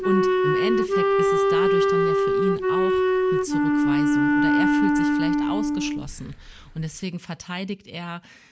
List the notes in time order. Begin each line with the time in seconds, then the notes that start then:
0.00 F#4
0.87 G4
2.59 F#4
3.46 D4